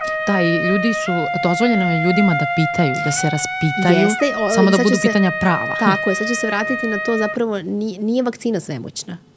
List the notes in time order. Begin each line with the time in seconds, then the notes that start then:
0.00 D#5
1.05 F5
3.15 F#5
4.19 D#5